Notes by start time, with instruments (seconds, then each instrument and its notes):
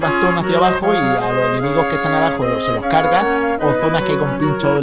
0.00 bassoon C#4, clarinet F4, oboe G#4, flute C#5
0.39 bassoon F#3, clarinet F#4, oboe A#4
0.58 oboe C5, flute D#5
0.80 bassoon F3, clarinet G#4, oboe C#5, flute F5
1.01 bassoon F#3
1.18 bassoon G#3, oboe C5, flute D#5
1.59 bassoon C#3, oboe C#5, flute F5
2.01 bassoon C#4
2.39 bassoon C4, oboe D#5, flute D#5
2.79 bassoon C#4, oboe C#5, flute F5
3.01 bassoon B3
3.19 bassoon A#3, clarinet C#4, flute F#5
3.41 flute F5
3.57 bassoon B3, clarinet D#4, oboe B4, flute D#5
3.78 clarinet E4
3.98 bassoon F#3, clarinet F#4, flute C#5
4.21 clarinet C#4
4.39 clarinet F#4, oboe A#4
4.59 clarinet E4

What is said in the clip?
bastón hacia abajo y a los enemigos que están abajo lo- se los carga. O zonas que hay con pinchos